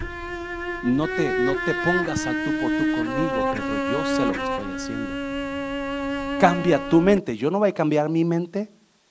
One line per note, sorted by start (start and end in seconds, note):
0.00 1.03 F4
1.03 1.54 F#4
1.54 2.05 F4
2.05 3.05 D#4
3.05 3.56 C4
3.57 4.34 C#4
4.36 4.60 C4
4.60 7.17 C#4